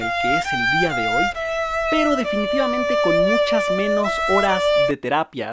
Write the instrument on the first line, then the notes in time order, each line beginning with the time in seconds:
violin
0.00 F5
0.44 G5
0.89 F5
1.34 E5
2.24 D5
4.03 E5
4.48 D5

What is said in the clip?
el que es el día de hoy, pero definitivamente con muchas menos horas de terapia.